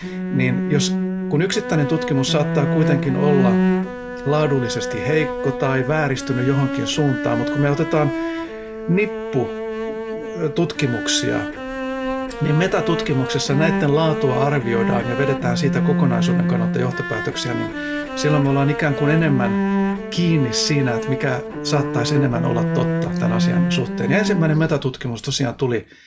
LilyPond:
\new Staff \with { instrumentName = "cello" } { \time 4/4 \tempo 4 = 78 fis2 b4 e4 | fis4 b2. | cis'4 d'4 e'4 a4~ | a2 d'4 c'4 |
ais8 a8 ais8 g8 a4 g8 c'8 | f2 f'8 e'8 d'8 c'8 | ais8 a8 g4 a2 | d4 e4 f4 g4 | }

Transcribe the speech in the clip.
Niin jos, kun yksittäinen tutkimus saattaa kuitenkin olla laadullisesti heikko tai vääristynyt johonkin suuntaan, mutta kun me otetaan nippu tutkimuksia, niin metatutkimuksessa näiden laatua arvioidaan ja vedetään siitä kokonaisuuden kannalta johtopäätöksiä, niin silloin me ollaan ikään kuin enemmän kiinni siinä, että mikä saattaisi enemmän olla totta tämän asian suhteen. Ja ensimmäinen metatutkimus tosiaan tuli